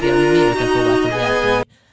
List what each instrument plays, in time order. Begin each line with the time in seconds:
0.00 cello D4, viola F4, violin A#4 A#5
0.52 cello D#4, viola F#4, violin D#5
1.10 cello B3, viola G#4, violin G#5